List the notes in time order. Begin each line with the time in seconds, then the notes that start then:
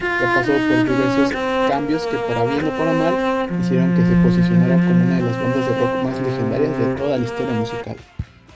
0.00 F4
0.43 D#4
0.87 C#4
1.33 C4
1.73 A#3
2.61 C4
3.49 F3
5.20 C4
6.10 C3
6.98 A#3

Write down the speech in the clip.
y ha pasado por diversos cambios que para bien o para mal hicieron que se posicionara como una de las bandas de rock más legendarias de toda la historia musical.